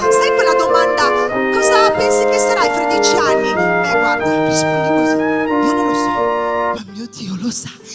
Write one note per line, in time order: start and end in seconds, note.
0.00 0.66 A3
0.00 1.29 F4
0.00 0.66 C5
0.00 0.97 C5
0.67 0.99 A#3
0.67 1.28 D5
0.97 1.32 B3
0.97 1.30 G#4
1.28 1.61 C4
1.28 2.59 D#4
1.28 1.95 G4
1.28 1.93 D#5
1.61 1.93 A#3
1.93 2.60 G#3
1.93 2.59 C5
1.93 3.22 F5
2.59 2.90 A#3
2.59 3.23 D4
2.59 3.54 A#4
2.90 3.23 G#3
3.23 3.54 G3
3.23 3.87 D#4
3.23 3.56 D#5
3.54 3.86 F3
3.54 3.87 G#4
3.54 4.19 F5
3.90 4.22 A#3
3.90 4.19 D4
3.90 6.13 A#4
4.19 4.85 D#3
4.19 5.48 D#4
4.19 5.16 G5
4.85 5.49 D#4
5.18 5.46 G#5
5.46 6.13 D4
5.46 6.78 F4
5.46 6.75 A#5
6.13 6.78 A#3
6.13 6.78 D5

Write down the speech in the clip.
Sai quella domanda? Cosa pensi che sarai fra dieci anni? Beh, guarda, rispondi così. Io non lo so, ma mio Dio lo sa.